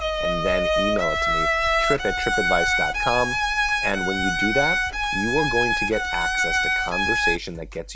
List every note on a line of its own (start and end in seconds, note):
0.00 0.98 D#5
0.99 1.97 E5
1.99 2.94 F#5
2.94 3.92 G#5
3.93 4.91 F#5
4.93 5.91 G#5
5.92 6.90 F#5
6.91 7.37 G#5